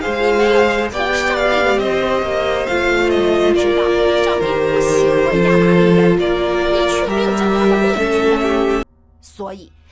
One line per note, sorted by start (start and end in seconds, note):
0.00 0.91 G#3
0.00 0.89 G#4
0.00 0.91 C5
0.00 0.88 F5
0.91 1.78 B3
0.91 2.69 G4
0.91 1.80 D5
0.91 1.36 G5
1.36 1.78 F5
1.78 2.22 C4
1.78 3.56 C5
1.78 2.66 D#5
2.22 2.66 A#3
2.66 3.54 A3
2.66 4.44 F4
2.66 3.09 F5
3.09 3.53 D#5
3.54 4.41 A#3
3.54 5.30 A#4
3.54 4.40 D5
4.40 5.29 D#3
4.40 5.32 G4
4.40 6.17 C5
5.30 6.17 F3
5.30 7.07 F4
5.30 6.18 A4
6.17 7.06 A#3
6.17 7.96 A#4
6.17 7.07 D5
7.06 7.94 G3
7.06 7.96 G4
7.06 8.83 E5
7.96 8.83 A3
7.96 8.83 C#4
7.96 8.40 A4
8.42 8.83 G4